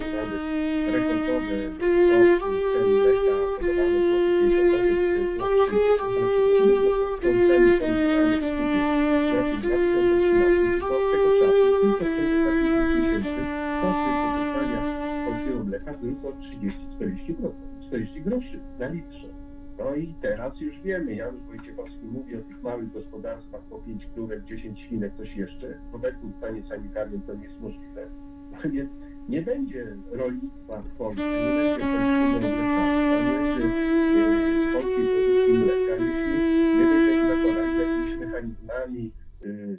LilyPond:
\new Staff \with { instrumentName = "viola" } { \time 4/4 \tempo 4 = 50 dis'4. f'8 g'4 f'4~ | f'8 g'16 gis'16 g'4 f'8 dis'8 d'4 | f'4 g'4 e'4 d'4~ | d'4 cis'2.~ |
cis'1~ | cis'1~ | cis'2 d'8 cis'8 d'4 | e'4 fis'4 e'2 | }